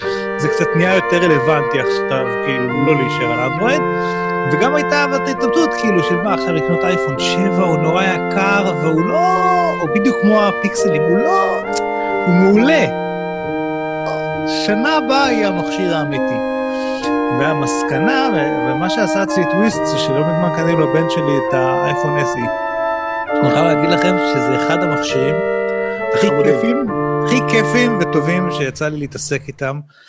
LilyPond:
<<
  \new Staff \with { instrumentName = "trumpet" } { \time 4/4 \tempo 4 = 67 d''2~ d''8 dis''8 f''4 | c''2 d''4 e''4 | f''2 c''4 d''4 | dis''4 f''4 g''2~ |
g''2 gis''2 | g''4. gis''8 ais''2 | a''2 f''2 | e''2 d''2 | }
  \new Staff \with { instrumentName = "horn" } { \time 4/4 ais'1 | a'2 ais'8 a'8 g'4 | a'2. ais'4~ | ais'1~ |
ais'2 c''4 ais'4~ | ais'4 dis''8 d''8 dis''4 c''4~ | c''8 d''8 e''4 d''2~ | d''4 cis''4 a'2 | }
  \new Staff \with { instrumentName = "trombone" } { \time 4/4 g'4 f'4 g'4 f'4~ | f'2. c'4~ | c'2 f'2 | ais4 d'4 dis'2~ |
dis'2. f'4 | dis'8 d'8 dis'8 f'8 g'2 | f'4 e'4 a'2 | ais'4 a'8 g'8 f'2 | }
  \new Staff \with { instrumentName = "tuba" } { \time 4/4 g8 a8 ais4 g4 d8 dis8 | f2 ais4 c'4 | f2. ais4 | g4 gis8 g8 f4 dis4 |
dis'4 d'4 c'4 d'4 | dis'2 dis4 e'4 | f'4 cis'4 d'2 | g4 a4 d2 | }
>>